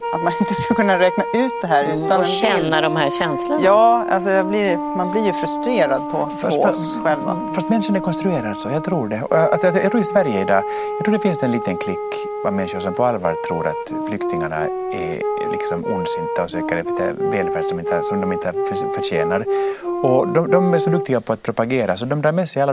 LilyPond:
\new Staff \with { instrumentName = "saxophone" } { \time 4/4 \tempo 4 = 91 ais'2~ ais'8 gis'8 g'4 | f'2~ f'8 dis'8 d'4~ | d'2 dis'2~ | dis'2 gis'2~ |
gis'1 | ais'4 dis'8 f'8 fis'4 gis'4 | ais'4 dis'8 f'8 g'4 gis'4 | g'4 gis'8 g'8 f'4 g'4 | }